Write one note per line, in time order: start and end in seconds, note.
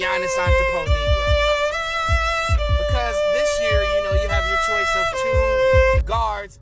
0.00 0.86 C5
0.86 1.71 D5
1.71 2.57 E5
2.57 4.28 D5
4.28 5.12 E5
5.12 5.98 C5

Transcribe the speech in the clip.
Giannis Antetokounmpo. Because this year, you know, you have your choice of two guards